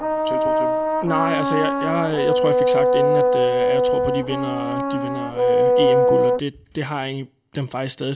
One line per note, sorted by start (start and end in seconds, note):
0.00 1.05 D#4
1.05 2.12 C#4
2.14 4.26 B3
4.26 5.33 C#4
5.33 6.39 B3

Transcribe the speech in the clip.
tiltro til dem? Nej, altså jeg, jeg, jeg tror, jeg fik sagt inden, at øh, jeg tror på, at de vinder, de vinder øh, EM-guld, og det, det har jeg dem faktisk stadig